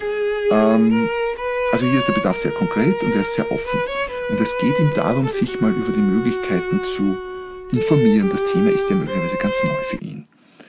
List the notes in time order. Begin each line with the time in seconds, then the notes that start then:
0.00 G#4
0.90 A#4
1.37 B4
1.81 C#5
2.29 A#4
3.65 B4
3.87 C#5
4.08 B4
5.23 A4
5.32 G4
5.47 F#4
7.74 A4
8.21 G4
9.06 C5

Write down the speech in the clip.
Ähm, also hier ist der Bedarf sehr konkret und er ist sehr offen. Und es geht ihm darum, sich mal über die Möglichkeiten zu informieren. Das Thema ist ja möglicherweise ganz neu für ihn.